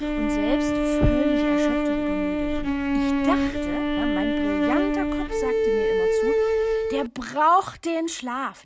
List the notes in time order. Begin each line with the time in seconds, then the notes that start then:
0.00 D4
2.64 C#4
3.52 D4
5.29 A4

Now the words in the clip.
und selbst völlig erschöpft und übermüdet. Und ich dachte, ja, mein brillanter Kopf sagte mir immer zu, der braucht den Schlaf.